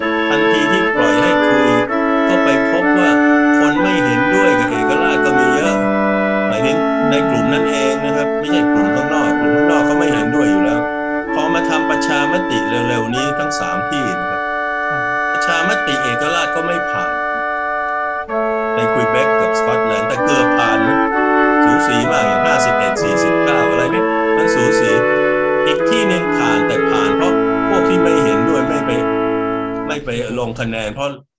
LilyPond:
<<
  \new Staff \with { instrumentName = "clarinet" } { \time 4/4 \tempo 4 = 64 cis''4 d''4 e''4 fis''4 | g''4 fis''4 e''2~ | e''4 fis''2. | a''2 fis''2~ |
fis''2.~ fis''8 e''8~ | e''4. g''4 fis''4 e''8~ | e''8 d''4 cis''8 b'2~ | b'8 a'2.~ a'8 | }
  \new Staff \with { instrumentName = "trumpet" } { \time 4/4 a'4. gis'8 a'2 | b'4 fis'4 b'4 a'4~ | a'1~ | a'2 d''2~ |
d''2.~ d''8 cis''8~ | cis''4. d''8. a'4~ a'16 b'8~ | b'8 gis'4 a'2 gis'8~ | gis'4 e'2. | }
  \new Staff \with { instrumentName = "clarinet" } { \time 4/4 e'4 d'4 e'4 d'4~ | d'2. cis'4~ | cis'4 d'2. | e'2 a'2~ |
a'1~ | a'4. d'8 e'8 fis'8 d'8 b8~ | b8 e'2 fis'4 e'8 | d'8 cis'2.~ cis'8 | }
  \new Staff \with { instrumentName = "bassoon" } { \time 4/4 a4 b4 cis'4 d'4 | b4 a4 g4 a4~ | a4 d'4 d4 d'4 | cis'2 d'2~ |
d'2.~ d'8 a8~ | a4. b8 cis'8 d'4 gis8~ | gis8 e4 a4 d4 e8~ | e4 a,2. | }
>>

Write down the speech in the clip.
ทันทีที่ปล่อยให้คุยก็ไปพบว่าคนไม่เห็นด้วยกับเอกราชก็มีเยอะหมายถึงในกลุ่มนั้นเองนะครับ ไม่ใช่กลุ่มข้างนอก กลุ่มข้างนอกเขาไม่เห็นด้วยอยู่แล้วพอมาทำประชามติเร็วๆนี้ทั้งสามที่นะครับประชามติเอกราชก็ไม่ผ่านในคุยเบกกับสกอตแลนด์แต่เกือบผ่านนะสูสีมากอย่างห้าสิบเอ็ดสี่สิบเก้าอะไรเงี้ยมันสูสีอีกที่หนึ่งผ่านแต่ผ่านเพราะพวกที่ไม่เห็นด้วยไม่ไปไม่ไปลงคะแนน เพราะ